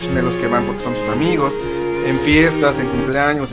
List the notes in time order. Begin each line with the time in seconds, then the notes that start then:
0.00 F3 F4 G#4 C#5
0.40 G3
0.78 G#3 D#4 C5
1.17 A#4
1.57 C#3 F4
2.33 D#3 D#4 G4
2.72 C#4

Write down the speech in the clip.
chinelos que van porque son sus amigos, en fiestas, en cumpleaños,